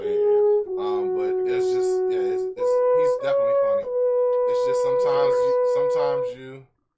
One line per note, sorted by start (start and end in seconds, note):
0.00 0.64 G#4
0.66 2.56 F#4
2.56 3.19 B4
3.19 3.82 C#5
3.83 6.38 B4